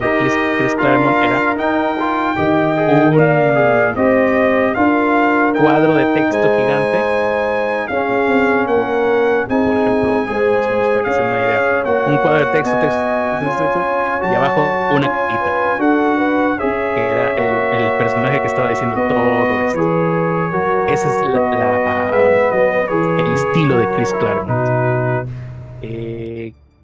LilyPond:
<<
  \new Staff \with { instrumentName = "trumpet" } { \time 4/4 \tempo 4 = 76 dis''4 f''4 g''2 | f''4 dis''4 f''4 g''4 | gis''2 f''4 fis''4 | gis''2 f''4 fis''4 |
gis''2 a''4 gis''4 | fis''4 e''2. | dis''4 cis''2 dis''4 | e''8 dis''8 cis''2 b'4 | }
  \new Staff \with { instrumentName = "horn" } { \time 4/4 ais'2. dis''4 | d''4 c''4 ais'2 | c''2 gis'4 ais'4 | gis'4 c''4 cis''2 |
dis''4 cis''2~ cis''8 b'8 | a'8 b'8 cis''2. | b'2 ais'4 b'4~ | b'2 ais'4 fis'4 | }
  \new Staff \with { instrumentName = "trombone" } { \time 4/4 g'4 f'4 dis'8 f'8 g'8 gis'8 | ais'8 gis'8 g'4 f'4 dis'4~ | dis'2 cis'2 | dis'4 gis'2 fis'4~ |
fis'4 f'4 fis'4 f'4 | fis'4 gis'4 fis'2~ | fis'4 gis'4 fis'2 | b4 gis'4 fis'8 e'8 dis'4 | }
  \new Staff \with { instrumentName = "tuba" } { \time 4/4 dis'4 d'4 dis'4 dis4 | ais4 c'4 d'4 dis'4 | gis2 cis'8 c'8 ais4 | c'4 gis4 cis'4 ais4 |
b4 cis'4 fis4 cis'4 | d'4 cis'4 ais2 | b4 e4 fis4 b4 | gis8 fis8 e8 cis8 fis4 b,4 | }
>>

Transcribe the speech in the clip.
de Chris, Claremont era un cuadro de texto gigante. Por, ejemplo, más o menos para que se den una idea, un cuadro de texto, texto, y abajo una carita, que era el personaje que estaba diciendo todo esto. Ese es la, el estilo de Chris Claremont. Eh,